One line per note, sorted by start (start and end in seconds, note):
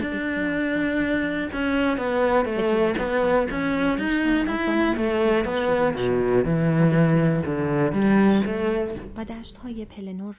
0.00 1.49 D4
1.52 1.97 C#4
1.97 2.45 B3
2.45 2.94 A3
2.98 3.47 B3
3.50 3.98 C#4
3.98 4.46 D#4
4.46 4.96 E4
4.96 5.44 A3
5.44 5.94 B3
5.95 6.44 B2
6.44 7.43 E3
7.45 7.92 D3
7.92 8.42 G3
8.45 8.95 A3